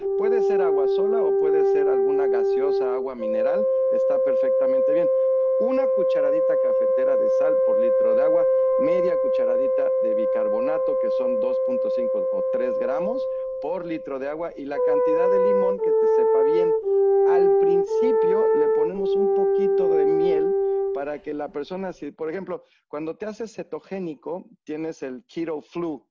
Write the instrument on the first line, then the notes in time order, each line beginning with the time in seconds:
horn
0.00 G4
3.18 C5
14.74 B4
15.78 A4
16.82 G4
17.87 A4
18.94 G4